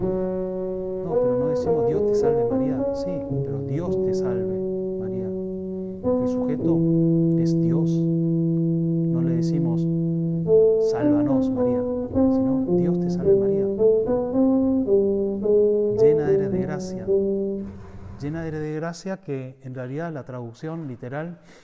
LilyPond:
\new Staff \with { instrumentName = "tuba" } { \time 4/4 \tempo 4 = 109 fis2 b4 ais8 gis8 | ais8 c'8 cis'4 cis4 fis4~ | fis2. b4 | e1~ |
e2. a4 | d'8 c'8 b4 c'4 f4 | g4 a8 b8 c'4 g4 | gis4 a8 g8 fis4 g4 | }